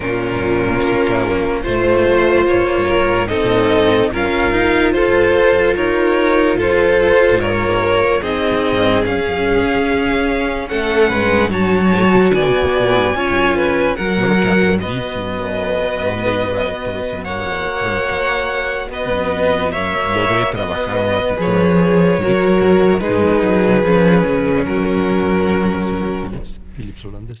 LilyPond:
<<
  \new Staff \with { instrumentName = "violin" } { \time 4/4 \tempo 4 = 73 ais'2 c''4 cis''4 | dis''4 f''4 c''4 cis''4 | c''4 cis''4 dis''4 f''4~ | f''4 fis''4 a''4 gis''4~ |
gis''4 fis''4 dis''2~ | dis''4 fis''2 dis''4 | e''4 dis''4 cis''2 | b'2 ais'2 | }
  \new Staff \with { instrumentName = "violin" } { \time 4/4 f'2 c''4. ais'8 | a'4 ais'4 a'4 ais'4 | a'4 ais'4 gis'2~ | gis'4 a'8 b'8 cis''4 d''4 |
cis''8 b'8 ais'4 b'2~ | b'4 cis''2 b'4 | cis''4 b'2 ais'4 | gis'2 fis'2 | }
  \new Staff \with { instrumentName = "viola" } { \time 4/4 cis'2 f'2 | dis'4 f'2.~ | f'2 dis'4 cis'4~ | cis'2 fis'2 |
f'4 fis'2.~ | fis'1~ | fis'2 gis'4 fis'4 | dis'4 cis'2. | }
  \new Staff \with { instrumentName = "cello" } { \time 4/4 ais,4 ais4 a4 ais4 | c'4 cis'8 dis'8 f'4 dis'4 | f'4 ais4 c'4 cis'4~ | cis'4 a8 gis8 fis4 b4 |
cis'4 fis4 b2~ | b4 ais2 b4 | ais4 b4 f4 fis4 | gis8 fis8 f8 cis8 fis2 | }
>>